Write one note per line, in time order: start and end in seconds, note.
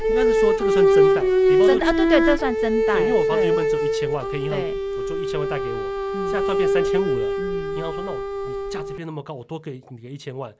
0.00 0.58 A4
0.58 1.18 G4
1.18 1.78 F#4
1.80 2.39 E4
2.39 4.19 A4
4.20 8.98 G4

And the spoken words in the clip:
应该是说这个算增贷，比方说啊，对对，这算增贷。对，因为我房子原本只有一千万，可以银行我就一千万贷给我，现在突然变三千五了，嗯，银行说那我你价值变那么高，我多给你个一千万。